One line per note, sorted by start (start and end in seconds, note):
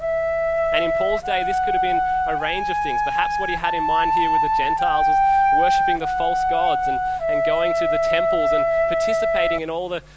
0.00 1.20 E5
1.22 2.38 F#5
2.38 3.58 G#5
3.61 4.77 A5
4.77 5.97 G5
5.99 7.19 F#5
7.19 9.58 E5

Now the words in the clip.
And in Paul's day, this could have been a range of things. Perhaps what he had in mind here with the Gentiles was worshipping the false gods and, and going to the temples and participating in all the